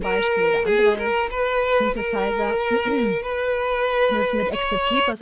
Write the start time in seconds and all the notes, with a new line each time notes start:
0.02 A#4
0.65 G#4
0.97 A#4
1.30 B4
1.95 A#4
3.22 B4
4.52 C#5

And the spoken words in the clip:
Beispiel oder andere Synthesizer. Das mit Expert Sleepers